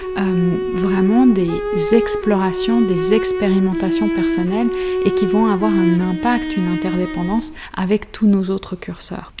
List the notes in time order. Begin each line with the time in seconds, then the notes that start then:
0.00 F#4
1.48 G#4
2.22 F#4
3.71 E4
4.48 F#4
5.60 E4
6.01 D#4